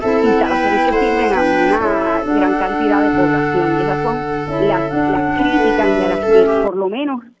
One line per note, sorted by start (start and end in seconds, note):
0.00 0.47 C4
0.00 1.35 E4
0.00 0.45 A4
0.00 0.22 E5
0.23 0.46 F#5
0.45 0.90 B3
0.45 0.89 B4
0.45 0.93 G5
0.90 1.33 A3
0.90 1.34 C5
0.90 1.35 F#5
1.33 1.78 B3
1.33 1.79 D4
1.33 1.78 B4
1.33 1.80 G5
1.79 2.25 C#4
1.79 2.22 E4
1.79 5.35 A4
1.79 2.24 E5
2.22 4.45 D4
2.22 3.12 D4
2.22 4.48 F#5
3.12 4.46 D3
4.47 4.91 C#4
4.47 4.88 E4
4.47 4.89 E5
4.88 6.22 D4
4.88 5.14 D4
4.88 5.78 F#5
5.14 5.36 C#4
5.36 5.57 B3
5.36 6.22 B4
5.57 5.79 A3
5.81 6.25 G3
5.81 6.68 E5
6.22 6.68 A3
6.22 6.68 C#4
6.22 6.45 A4
6.46 6.68 G4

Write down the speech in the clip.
instalaciones que sirven a una gran cantidad de población y esas son las las críticas y a las que por lo menos